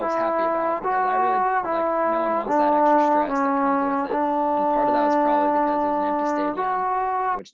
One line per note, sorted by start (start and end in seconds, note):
0.00 0.82 E4
0.83 1.64 F#4
1.64 2.46 E4
2.47 3.27 D4
3.27 4.09 C#4
4.11 6.56 D4
6.56 7.38 F#4